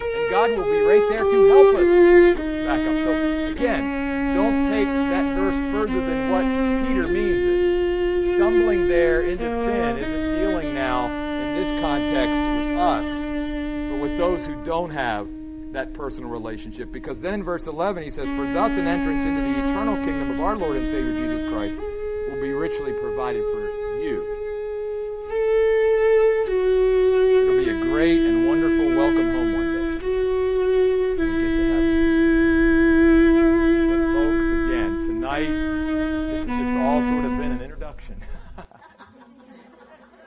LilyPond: \new Staff \with { instrumentName = "viola" } { \time 4/4 \tempo 4 = 51 ais'8 gis'8 g'8 f'8 dis'4 cis'4~ | cis'4 c'4 f'2 | ais8 dis'8 d'2.~ | d'8 dis'2. cis'8~ |
cis'4. dis'4 gis'4.~ | gis'4. a'4 fis'4 e'8~ | e'4. fis'4 e'4.~ | e'2 dis'4 b4 | }